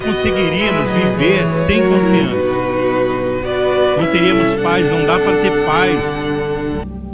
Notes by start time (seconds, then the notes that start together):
0.00 B3 F#4 B4 D#5
0.29 A#3
0.57 G#3 G#4 E5
0.85 F#3 D#5
1.15 E3 C#5
1.72 F#3 F#4 A#4
2.01 E4
2.27 B2 D#4 F#4 B4
3.41 B3 F#4 B4 D5
3.98 C#4 E4 E5
4.28 A4
4.57 D4 F#5
5.71 D3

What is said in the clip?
conseguiríamos viver sem confiança? Não teríamos paz, não dá para ter paz.